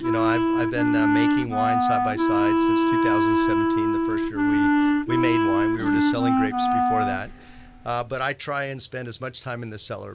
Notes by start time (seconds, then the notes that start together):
0.00 E4
0.73 D4
1.47 B3
2.15 E4
4.32 D4
5.05 E4
5.80 D4
6.14 C4
6.48 B3